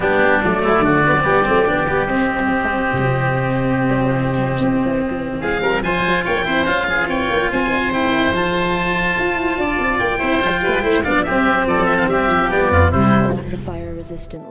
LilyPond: <<
  \new Staff \with { instrumentName = "oboe" } { \time 4/4 \tempo 4 = 144 g'4 d''2.~ | d''4 dis''2.~ | dis''1~ | dis''4 f''4 gis''4 g''4 |
f''4 g''4 gis''4 g''4 | a''1 | g''2~ g''8 f''8 e''4 | d''8 e''16 f''16 e''4 d''4 c''4 | }
  \new Staff \with { instrumentName = "oboe" } { \time 4/4 d'4. e'8 fis'4 g'4~ | g'1~ | g'1~ | g'4 gis'8 ais'8 c''4 cis''8 c''8~ |
c''8 gis'8 cis''4 c''2~ | c''2. d''4~ | d''8 c''4 b'8 c''8 d''8 g'4 | a'4 g'4. f'8 e'4 | }
  \new Staff \with { instrumentName = "cello" } { \time 4/4 b4 a4. b16 c'16 b8 c'8 | d'8 b8 c'2.~ | c'1~ | c'2 f'4. e'8 |
f'2. e'4 | f'1~ | f'8 e'8 f'4 e'8 d'8 c'4~ | c'2 b4 g4 | }
  \new Staff \with { instrumentName = "tuba" } { \time 4/4 g4 fis4 d4 g8 a8 | b8 g8 c'2 c4~ | c2. c'4~ | c'4 gis8 g8 f4 ais8 c'8 |
cis'4 c'8 ais8 c'2 | f2 f'8 e'8 d'8 c'8 | ais8 c'8 f8 g8 a8 b8 c'4 | f4 g8 f8 g8 f,8 c4 | }
>>